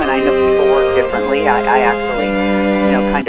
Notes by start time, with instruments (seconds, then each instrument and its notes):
0.00 cello C4, viola G4, violin C5 D#5
0.55 cello A#3
1.09 cello G#3, viola G#4, violin F5
2.16 cello G3, viola D4, violin B4